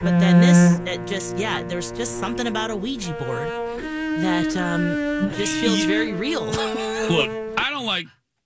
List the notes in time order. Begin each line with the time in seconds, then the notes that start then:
0.02 F3
0.75 A#2
3.03 A#3
3.81 D#4
4.53 D4
5.33 D#4
6.07 A3